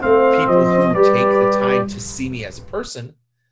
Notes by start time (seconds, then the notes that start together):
0.00 A3 C4 C5 F5
0.47 F3 D#5
0.92 G3 G4 B4 D5